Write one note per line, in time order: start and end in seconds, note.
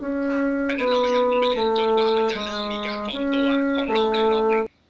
0.00 0.77 C#4
0.77 1.55 B3
1.55 2.33 A3
2.33 3.11 G#3
3.12 3.87 C#4
3.87 4.65 A3